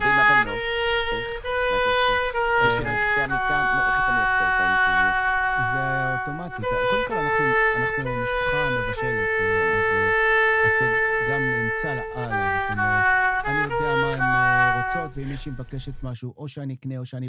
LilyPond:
\new Staff \with { instrumentName = "oboe" } { \time 4/4 \tempo 4 = 127 gis'4 ais'2 b'4~ | b'4 ais'4 gis'4 fis'4~ | fis'1~ | fis'2 b'4 a'4~ |
a'4 b'2 a'4~ | a'1~ | a'2 g'4 fis'4~ | fis'8 gis'8 ais'4 fis'2 | }